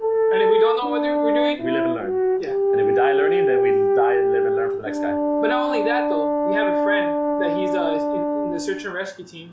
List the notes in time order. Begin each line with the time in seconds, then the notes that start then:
0.00 A4
0.82 D4
1.58 E4
2.01 F#4
2.42 G4
4.84 D4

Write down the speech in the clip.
And if we don't know what we're doing, We live and learn. Yeah. And if we die learning, then we die and live and learn for the next guy. but not only that though, we have a friend that he's uh in, in the search and rescue team.